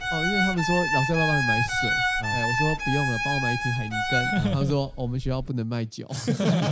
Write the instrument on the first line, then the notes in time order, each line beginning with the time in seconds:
violin
0.00 F#5
0.57 A5
1.13 G#5
1.68 F#5
2.22 A5
2.79 G#5
3.90 F#5